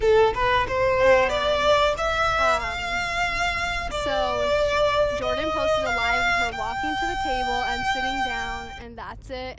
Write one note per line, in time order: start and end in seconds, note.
0.01 0.33 A4
0.34 0.66 B4
0.68 1.29 C5
1.29 1.94 D5
1.97 2.59 E5
2.59 3.90 F5
3.90 5.21 D5
5.22 5.85 D#5
5.85 6.51 F5
6.51 8.80 G5